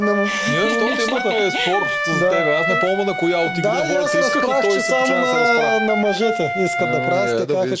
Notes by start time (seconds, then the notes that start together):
0.00 D5
1.15 F#5
1.72 D5
2.31 E5
2.87 F#5
4.04 D5
4.49 E5
5.34 F5
5.60 G5
5.88 F5
6.04 G5
6.20 F5